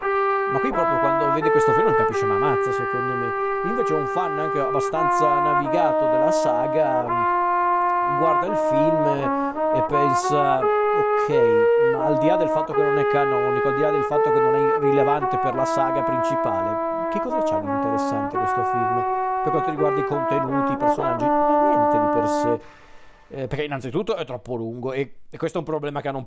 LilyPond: \new Staff \with { instrumentName = "trombone" } { \time 4/4 \tempo 4 = 85 g'4 e'4 a'4 g'4~ | g'2. f'4 | dis'2 f'2 | dis'4 cis'8 dis'8 f'8 fis'8 gis'4 |
ais'4 dis'4 gis'2 | a'4 gis'8 fis'8 e'2~ | e'8 dis'8 cis'4 fis'2 | g'8 e'8 cis'8 d'16 e'16 d'2 | }